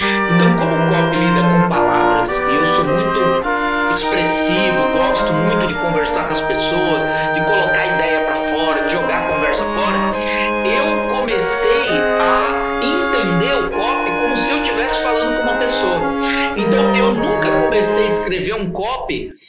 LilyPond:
<<
  \new Staff \with { instrumentName = "oboe" } { \time 4/4 \tempo 4 = 105 d''4 c''2 ais'4 | d''4 dis''4 f''4 g''4~ | g''4 f''2 g''4~ | g''1 |
gis''8. ais''4 gis''2 fis''16~ | fis''4.~ fis''16 f''2~ f''16 | gis''2 fis''2 | f''4 dis''4 cis''4 c''4 | }
  \new Staff \with { instrumentName = "flute" } { \time 4/4 ais'2~ ais'8 a'8 f'4 | d''4 c''4 ais'2 | c''2 ais'2~ | ais'2.~ ais'8. c''16~ |
c''8. cis''4 c''2 cis''16~ | cis''8. dis''4 cis''2~ cis''16 | ais'2. gis'4~ | gis'4 ais'4 gis'8 g'8 gis'4 | }
  \new Staff \with { instrumentName = "trombone" } { \time 4/4 g'2 f'4 d'4 | g'2 f'4 dis'4~ | dis'2 d'4 dis'4~ | dis'1~ |
dis'2.~ dis'8. ais'16~ | ais'8. gis'2.~ gis'16 | f'2 dis'2 | cis'4 ais4 dis'2 | }
  \new Staff \with { instrumentName = "cello" } { \time 4/4 g8 f8 e4 f4 ais,4 | b4 c'4 d'4 dis'4 | c'4 gis4 ais4 dis4~ | dis2 dis'4~ dis'16 d'8 c'16~ |
c'16 ais8 gis8 g8 gis2 ais16~ | ais8. c'4 cis'2~ cis'16 | d'2 dis'4 c'4 | cis'4 g4 dis4 gis4 | }
>>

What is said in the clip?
Então, como o COP lida com palavras e eu sou muito expressivo, gosto muito de conversar com as pessoas, de colocar ideia para fora, de jogar a conversa fora, eu comecei a entender o copy como se eu estivesse falando com uma pessoa. Então eu nunca comecei a escrever um copy